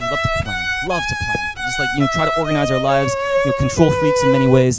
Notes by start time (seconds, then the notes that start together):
0.00 E5
0.45 F#5
0.89 G#5
1.56 F#5
2.00 E5
2.44 D#5
2.88 C#5
3.75 B4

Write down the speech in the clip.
We love to plan, love to plan. Just like, you know, try to organize our lives, you know, control freaks in many ways.